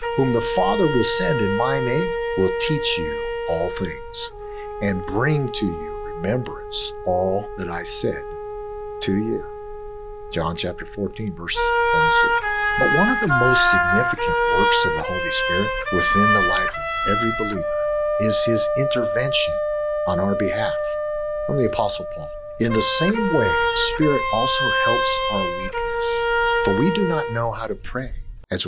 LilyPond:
\new Staff \with { instrumentName = "oboe" } { \time 4/4 \tempo 4 = 70 ais'1~ | ais'4 gis'2.~ | gis'1~ | gis'4. ais'4 gis'4 f'8~ |
f'8 ais'4 c''4 d''4 e''8~ | e''8 d''2.~ d''8~ | d''2~ d''8 c''8 ais'4 | c''2 ais'2 | }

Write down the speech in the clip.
whom the Father will send in my name, will teach you all things and bring to you remembrance all that I said to you. John chapter 14, verse 26. But one of the most significant works of the Holy Spirit within the life of every believer is his intervention on our behalf from the Apostle Paul. In the same way, the Spirit also helps our weakness, for we do not know how to pray as